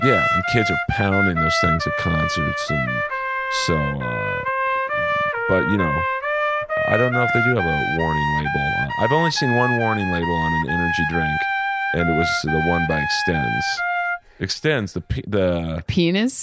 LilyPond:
\new Staff \with { instrumentName = "trumpet" } { \time 4/4 \tempo 4 = 135 e''4 f''4 g''8 f''8 e''4 | d''2 e''8 d''8 c''4~ | c''4 b'4 c''4 d''4 | ais'4 c''4 d''4 dis''4 |
f''4 g''4 ais''4 g''4 | ais''4 gis''4 g''8 gis''8 ais''4 | gis''4 g''2 f''4 | g''4 gis''4 g''4 f''4 | }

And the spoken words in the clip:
yeah. And kids are pounding those things at concerts. And so, uh, but you know, I don't know if they do have a warning label. Uh, I've only seen one warning label on an energy drink, and it was the one by Extenze. Extenze the pe- the Penis.